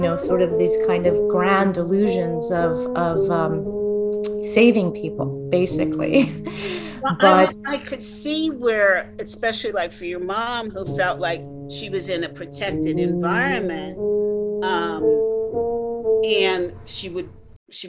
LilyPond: \new Staff \with { instrumentName = "tuba" } { \time 4/4 \tempo 4 = 116 cis'8 b8 a4 gis4 fis4 | ais4 b4 g4 gis4~ | gis2 cis4 dis4 | gis1~ |
gis1~ | gis4 cis2.~ | cis8 dis8 f4 fis4 gis4~ | gis4 a4 ais4 a4 | }